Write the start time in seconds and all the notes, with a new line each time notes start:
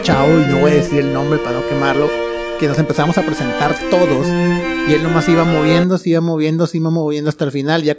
0.00 A3 C4 C5 F5
0.43 F3 F4 A4
0.64 D#5
0.86 A#3 A#4 D5
2.94 D#4 G5
3.34 B3 D4 D5
3.78 C4 E4 C5
4.19 F3 F4 A5
4.61 C4 E4 G5
5.02 D4 F4 F5
5.24 G4 B4
5.45 C4 G#4 C5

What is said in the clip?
chavo, y no voy a decir el nombre para no quemarlo, que nos empezamos a presentar todos y él nomás iba moviendo, se iba moviendo, se iba moviendo hasta el final, ya